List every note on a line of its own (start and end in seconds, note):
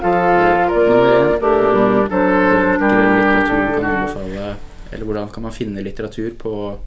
0.00 0.72 F3
0.00 1.38 F4
0.00 0.67 A4
0.00 0.69 F5
0.67 1.36 A#4
0.67 1.39 D5
0.73 1.40 A#3
1.39 1.73 A3
1.39 2.09 D4
1.39 2.09 G4
1.39 2.08 A#4
1.73 2.07 G3
2.09 2.79 F#3
2.09 4.16 D4
2.09 2.78 A4
2.09 2.78 C5
2.78 3.45 G3
2.78 3.81 G4
2.78 3.46 A#4
3.45 4.14 D3
3.45 4.15 A4
3.81 4.15 F#4